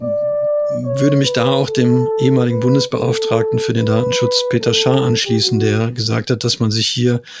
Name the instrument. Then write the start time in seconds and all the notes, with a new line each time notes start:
horn
0.00 D5
0.83 C#5
1.22 B4
1.65 A4
2.48 B4
2.92 A4
3.76 B4
4.59 A4
5.25 G4
5.41 F#4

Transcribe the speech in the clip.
würde mich da auch dem ehemaligen Bundesbeauftragten für den Datenschutz Peter Schaar anschließen, der gesagt hat, dass man sich hier